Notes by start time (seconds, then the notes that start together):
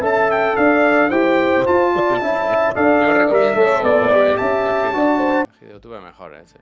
0.00 C#4 A4 E5 A5
0.31 G5
0.56 D4 D5 F5
1.09 E4 G4 C5 G5
1.65 F4 A5
1.94 D5
2.21 C#4 E4 E5
2.75 D4 A4 D5 F5
3.29 G3 A#4 E5
3.54 A3 A4 C#5
3.82 B3 D5
4.11 G4
4.37 C#4 E5 A5
4.93 D4 F#4 D5
5.18 C5